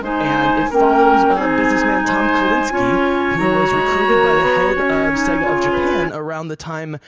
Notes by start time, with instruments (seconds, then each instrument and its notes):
0.00 bassoon G#3, clarinet D#4, oboe C5, flute G#5
0.70 bassoon A#3, clarinet C#4, oboe A#4, flute G5
1.35 bassoon C4, clarinet D#4, oboe G#4, flute G#5
2.02 bassoon G#3, oboe C5
2.70 bassoon C#4, clarinet F4, oboe C#5
3.37 bassoon F#3, clarinet F#4, flute A#5
3.70 bassoon G#3
4.06 bassoon A#3
4.41 bassoon B3
4.75 bassoon C#4, flute G#5
5.10 clarinet D#4
5.41 bassoon C#3, clarinet F4
5.72 oboe B4